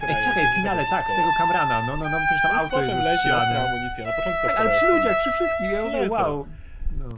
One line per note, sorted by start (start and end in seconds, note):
0.00 0.65 G#5
0.65 2.01 A5
2.03 2.69 G5
2.69 4.04 F#5
4.04 6.09 E5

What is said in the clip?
Ej, czekaj, w finale, tak, tego Kamrana, no, no, no, bo przecież tam Już auto jest leci ostra amunicja. Na początku Tak, ale przy ludziach, przy wszystkim, ja mówię, wow. No.